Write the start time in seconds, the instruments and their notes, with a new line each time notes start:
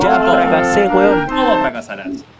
0.00 bassoon A3, clarinet C4, oboe F4, flute F5
0.44 bassoon F3, oboe A4
0.85 bassoon A#3, clarinet D4, oboe A#4
1.08 flute G5
1.25 bassoon C4, clarinet D#4, oboe C5, flute A5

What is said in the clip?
ya fracasé, weón. Todo fracasarás.